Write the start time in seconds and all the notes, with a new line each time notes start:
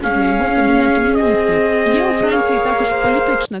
0.00 C#4 G#4 F5
1.14 C4 G#4 D#5
2.30 A#3 C#5 F5
2.90 C5